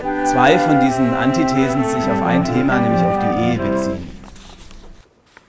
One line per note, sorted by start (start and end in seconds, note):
0.00 0.88 B3
0.00 0.91 D4
0.00 1.77 G4
0.00 0.44 G5
0.44 0.88 F5
0.88 1.56 C4
0.88 3.11 C4
0.88 2.20 E5
1.57 1.76 B3
1.76 1.99 A3
1.76 2.43 A4
2.02 2.22 G3
2.22 2.44 F3
2.22 2.42 D5
2.42 2.67 D3
2.42 2.67 F4
2.42 2.53 E5
2.54 2.65 F5
2.67 2.89 G3
2.67 3.33 G4
2.67 3.55 D5
2.89 3.11 F3
3.11 3.33 G3
3.11 3.54 B3
3.34 3.54 F2
3.34 3.56 F4
3.54 3.98 C3
3.54 3.99 G3
3.54 4.01 E4
3.54 3.99 C5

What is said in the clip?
zwei von diesen Antithesen sich auf ein Thema, nämlich auf die Ehe beziehen.